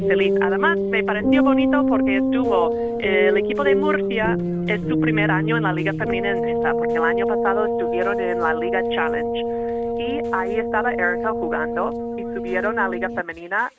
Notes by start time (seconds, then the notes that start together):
0.00 G3
1.23 C4
2.43 A#3
3.02 G#3
3.62 G3
4.23 F3
4.81 D#3
6.03 A#3